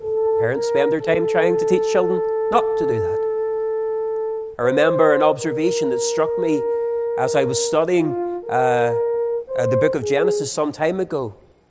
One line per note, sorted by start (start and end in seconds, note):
0.00 0.51 A4
0.51 0.99 A#4
0.99 4.58 A4
4.61 5.38 C5
5.38 7.91 A#4
7.91 8.43 F4
8.43 9.45 A#4
9.47 9.98 C5
9.99 10.50 G#4